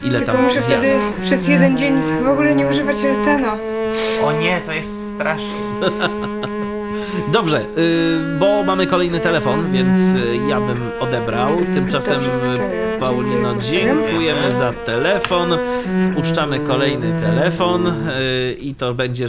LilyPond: \new Staff \with { instrumentName = "cello" } { \time 4/4 \tempo 4 = 106 cis'8 b8 ais8 gis8 fis8 f8 dis4 | cis4 gis4 a2 | gis1~ | gis2 cis'2 |
a8 gis8 fis4 gis4 ais4 | gis8 fis8 b4. a8 gis4 | a4 b4 ais4 b4 | fis8 e8 d4 e4 a,4 | }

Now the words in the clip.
ile Tylko tam muszę zjada. wtedy przez jeden dzień w ogóle nie używać Eltena. O nie, to jest straszne. Dobrze, y, bo mamy kolejny telefon, więc y, ja bym odebrał. Tymczasem Dobrze, ja Paulino, dziękuję, dziękujemy za telefon. Wpuszczamy kolejny telefon y, i to będzie